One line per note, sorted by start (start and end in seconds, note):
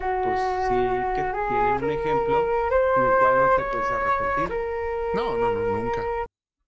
0.00 1.33 F#4
1.33 1.77 G#4
1.81 2.70 A#4
2.70 3.57 C5
3.57 4.47 C#5
4.49 6.26 A#4